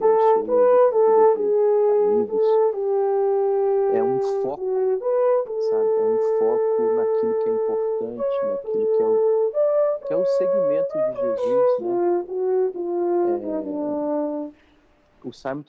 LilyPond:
\new Staff \with { instrumentName = "horn" } { \time 4/4 \tempo 4 = 132 a'4 b'4 a'4 gis'4~ | gis'4 a'4 g'2~ | g'2 fis'4 b'4 | a'1~ |
a'2 cis''4 a'4~ | a'4 d''4 cis''2 | dis''8 cis''8 b'4 f'4 fis'4 | f'4. dis'8 d'2 | }